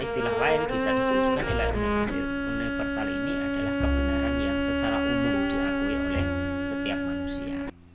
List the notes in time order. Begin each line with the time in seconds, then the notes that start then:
0.00 A#3
0.68 C4
1.41 A#3
1.73 G#3
2.09 C#4